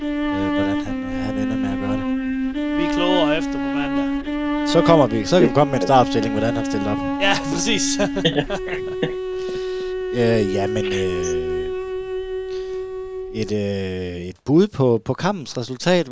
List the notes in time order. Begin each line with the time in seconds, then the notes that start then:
0.00 D4
0.85 C4
2.54 D4
3.37 C#4
4.25 D4
5.07 C#4
8.47 F#4